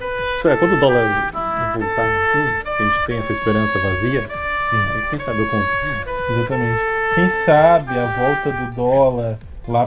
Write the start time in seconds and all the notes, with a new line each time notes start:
0.00 B4
0.46 A4
0.87 G4
1.33 E4
1.79 A4
2.65 D5
3.09 C#5
4.28 D5
5.18 C#5
6.05 B4
6.50 A4
7.86 G4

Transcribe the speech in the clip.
esperar quando o dólar voltar, assim, que a gente tem essa esperança vazia, Sim. aí quem sabe eu compro. Exatamente. Quem sabe a volta do dólar lá